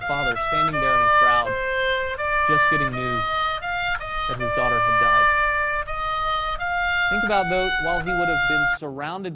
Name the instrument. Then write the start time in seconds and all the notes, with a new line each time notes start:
oboe
0.00 F5
0.35 E5
0.72 D5
1.45 C5
2.17 D5
2.91 D#5
3.61 F5
3.99 D#5
4.39 D5
5.86 D#5
6.59 F5
7.30 F#5
8.05 F5